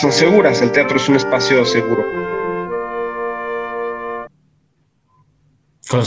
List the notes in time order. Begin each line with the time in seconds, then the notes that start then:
0.00 G3 A#3 D4 G4
0.79 C4 A4
1.06 D4 G4 A#4
1.59 A3 C4 F4 C5
1.87 G4
2.11 F3 F4 A4
2.31 G3
2.42 F3
2.66 A#3 A#4 D5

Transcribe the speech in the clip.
son seguras, el teatro es un espacio seguro. Con